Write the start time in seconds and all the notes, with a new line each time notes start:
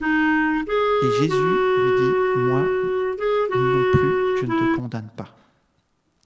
0.00 D#4
0.66 G#4
1.27 F#4
3.17 G#4
3.48 F#4
4.47 E4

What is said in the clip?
Et Jésus lui dit, moi non plus, je ne te condamne pas.